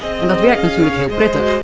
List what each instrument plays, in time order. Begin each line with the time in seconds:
0.00 cello C4, viola G#4, violin D#5
0.54 cello C#4, violin F5
0.82 violin C#5
1.09 cello G#3, violin C5 D#5
1.33 viola F#4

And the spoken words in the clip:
en dat werkt natuurlijk heel prettig.